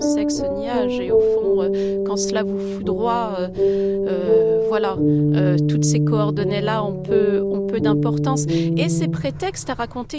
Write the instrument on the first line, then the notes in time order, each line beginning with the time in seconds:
tuba
0.00 D4
0.38 C#4
0.71 B3
1.08 A3
1.41 G3
2.84 F#3
3.56 G3
4.24 A3
4.95 D3
6.37 F#3
7.07 G3
7.78 D3
8.46 E3